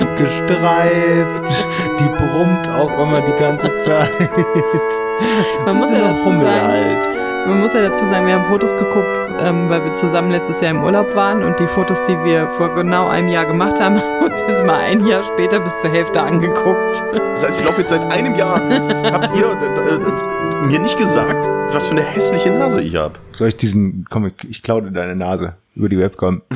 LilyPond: <<
  \new Staff \with { instrumentName = "trumpet" } { \time 4/4 \tempo 4 = 84 e''2 fis''4 gis''4 | fis''4 e''4 cis''2 | fis''4 e''4 fis''8 e''8 d''4 | e''4 fis''2 d''4~ |
d''2 e''4 fis''4 | e''8 d''8 cis''2 d''4 | e''4 fis''2 b'4 | cis''4 d''4 b'4 e''4 | }
  \new Staff \with { instrumentName = "horn" } { \time 4/4 b'1~ | b'2 a'2~ | a'4 g'4 fis'2 | b'4 ais'2 b'4~ |
b'2 a'2 | b'4 a'2.~ | a'2. g'4~ | g'4 a'2 g'4 | }
  \new Staff \with { instrumentName = "trombone" } { \time 4/4 gis'2 fis'4 e'4 | d'4 e'2. | d'2 cis'4 d'4 | g'4 cis'2 d'8 e'8 |
fis'2 e'4 d'4 | b4 e'2 a4 | cis'4 d'2. | e'4 d'2 b4 | }
  \new Staff \with { instrumentName = "tuba" } { \time 4/4 e2~ e8 dis8 e4 | b8 a8 gis4 a2 | d'2 ais4 b4 | g4 fis2 b4~ |
b2 cis'4 d'4 | gis4 a4. g8 fis4 | g8 fis8 e4 d4 g4 | fis8 e8 fis8 d8 g8 fis8 g8 e8 | }
>>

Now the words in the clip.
gestreift, die brummt auch immer die ganze Zeit. man muss so ja eine dazu Hummel sagen, halt. Man muss ja dazu sagen, wir haben Fotos geguckt, ähm, weil wir zusammen letztes Jahr im Urlaub waren und die Fotos, die wir vor genau einem Jahr gemacht haben, haben wir uns jetzt mal ein Jahr später bis zur Hälfte angeguckt. Das heißt, ich laufe jetzt seit einem Jahr. Habt ihr äh, äh, mir nicht gesagt, was für eine hässliche Nase ich habe? Soll ich diesen, komm, ich, ich klaue dir deine Nase über die Webcam.